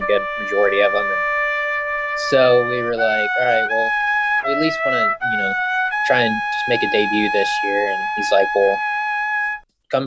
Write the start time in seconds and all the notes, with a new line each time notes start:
0.00 D5
2.96 F#5
3.68 G#5
4.43 E5
5.20 F#5
5.91 G#5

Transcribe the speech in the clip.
good majority of them. And so we were like, all right, well, we at least want to, you know, try and just make a debut this year. And he's like, well, come